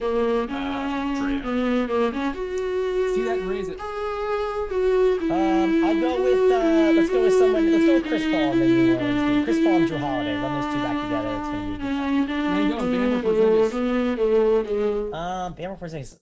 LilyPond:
\new Staff \with { instrumentName = "viola" } { \time 4/4 \tempo 4 = 127 ais4 cis'2 b4 | ais8 cis'8 fis'2. | gis'2 fis'4 e'4~ | e'4 fis'4 e'4 fis'4 |
e'4 dis'4 e'4 d'4 | e'4 d'2.~ | d'4 cis'4 d'4 b4 | a4 b4 a4 gis4 | }